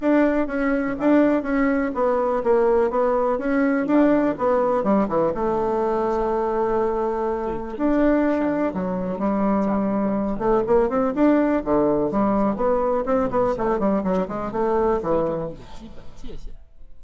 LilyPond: \new Staff \with { instrumentName = "bassoon" } { \time 4/4 \tempo 4 = 124 d'4 cis'4 d'4 cis'4 | b4 ais4 b4 cis'4 | d'4 b4 g8 e8 a4~ | a1 |
d'2 fis4 g4~ | g4. a8 ais8 c'8 d'4 | d4 g4 b4 c'8 b8 | a8 g8 fis8 gis8 a4 e4 | }